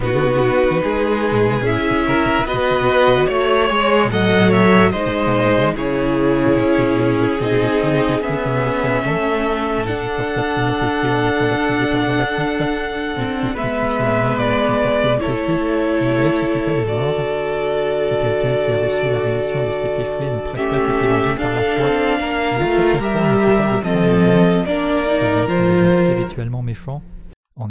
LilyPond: <<
  \new Staff \with { instrumentName = "violin" } { \time 4/4 \tempo 4 = 73 b'2 e''4 dis''4 | cis''4 fis''8 e''8 dis''4 cis''4~ | cis''4 dis''4 e''2 | fis''1~ |
fis''8 e''4 d''4 cis''4.~ | cis''8 d''2.~ d''8~ | d''4 e''4 f''2 | e''4 dis''4 d''4 c''4 | }
  \new Staff \with { instrumentName = "violin" } { \time 4/4 fis'4 gis'4. ais'8 b'4 | cis''4 dis''8 cis''8 c''4 gis'4~ | gis'2. a'4~ | a'1~ |
a'8 b'2 a'4.~ | a'1~ | a'4 g'4 a'4 ais'4~ | ais'4 a'4 ais'2 | }
  \new Staff \with { instrumentName = "viola" } { \time 4/4 dis'2 e'4 fis'4~ | fis'8 gis'8 a'4 dis'4 e'4~ | e'4 dis'4 cis'2 | d'1 |
c'8 b2 e'4.~ | e'8 fis'2.~ fis'8~ | fis'4 cis'4 d'4. f'8 | g'4 c'4 d'8 dis'8 f'4 | }
  \new Staff \with { instrumentName = "cello" } { \time 4/4 b4 gis4 cis'4 b4 | a8 gis8 fis4 gis4 cis4 | cis'4 c'4 b4 a4 | d'1~ |
d'8 gis2 a4.~ | a8 d2.~ d8~ | d4 a4 d'8 c'8 ais8 a8 | g4 f4 ais4 f4 | }
>>